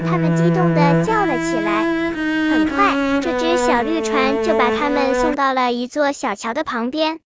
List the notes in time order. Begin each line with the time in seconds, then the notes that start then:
0.00 E3
1.06 E4
2.14 D#4
2.69 C#4
3.22 B3
3.78 A3
4.80 B3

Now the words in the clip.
他们激动的叫了起来。很快，这只小绿船就把他们送到了一座小桥的旁边。